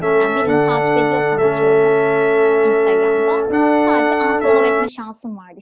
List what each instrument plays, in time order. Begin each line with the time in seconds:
0.00 tuba A3, trombone C#4, horn A4, trumpet E5
0.44 tuba D3, trombone D4, trumpet F#5
1.38 tuba A3, trombone C#4, trumpet E5
3.49 tuba D4, trombone D4, trumpet F#5
4.40 tuba A3, trombone C#4, trumpet E5